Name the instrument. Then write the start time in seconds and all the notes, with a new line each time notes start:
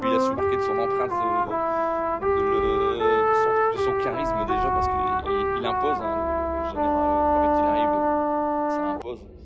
trombone
0.00 C4
0.37 G4
1.09 F4
1.49 E4
2.21 G4
2.99 A4
3.75 G4
4.12 E4
4.48 F#4
5.25 G4
5.63 F#4
6.00 E4
6.74 D4